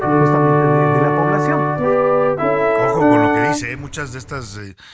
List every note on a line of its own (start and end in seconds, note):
0.00 1.77 D3
0.00 1.79 F#4
0.00 1.79 A4
0.00 2.37 D5
1.77 2.37 B3
1.77 2.37 G4
1.77 2.38 B4
2.37 2.99 C#4
2.37 2.97 E4
2.37 3.57 A4
2.37 2.96 E5
2.99 3.58 D4
2.99 3.59 D4
2.99 3.59 F#5